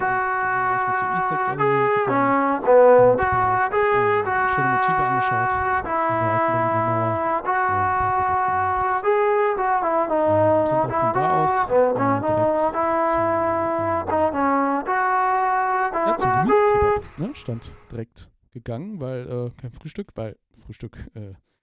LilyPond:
\new Staff \with { instrumentName = "trombone" } { \time 4/4 \tempo 4 = 113 fis'2. gis'4 | cis'4 b4 fis'4 gis'4 | fis'2. e'4~ | e'2 fis'2~ |
fis'4 gis'4 fis'8 e'8 dis'4~ | dis'8 e'8 fis'4 b8 cis'8 dis'4 | e'2~ e'8 dis'8 cis'4 | fis'2 e'8 fis'8 gis'4 | }